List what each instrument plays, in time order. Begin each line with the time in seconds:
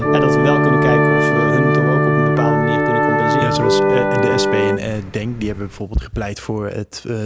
0.00 tuba D3, trombone A3, horn F#4, trumpet D5
2.37 trombone D4, trumpet A4
3.60 tuba G3, horn G4, trumpet B4